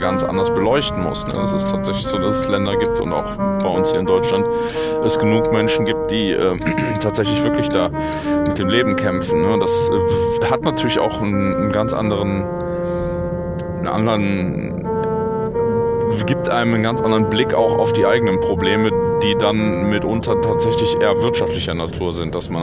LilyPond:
\new Staff \with { instrumentName = "bassoon" } { \time 4/4 \tempo 4 = 89 c'8 ais8 gis4 g4 c'4 | ais8 gis8 g8 dis8 ais4 dis4~ | dis4.~ dis16 dis'4 d'4 dis'16~ | dis'16 d'8 c'4 ais2 dis'16~ |
dis'8. c'4 f2~ f16~ | f2 a4 ais4 | f4 a4 ais4. a8 | ais4 f4 ais2 | }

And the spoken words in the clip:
ganz anders beleuchten muss. Ne? Das ist tatsächlich so, dass es Länder gibt und auch bei uns hier in Deutschland es genug Menschen gibt, die äh, tatsächlich wirklich da mit dem Leben kämpfen. Ne? Das äh, hat natürlich auch einen, einen ganz anderen, einen anderen gibt einem einen ganz anderen Blick auch auf die eigenen Probleme, die dann mitunter tatsächlich eher wirtschaftlicher Natur sind, dass man